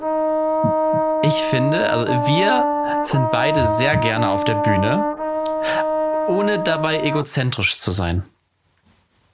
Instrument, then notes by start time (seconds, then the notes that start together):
trombone
0.00 D#4
2.05 D4
3.13 D#4
4.13 D4
5.16 D#4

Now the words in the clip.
ich finde, also wir sind beide sehr gerne auf der Bühne, ohne dabei egozentrisch zu sein.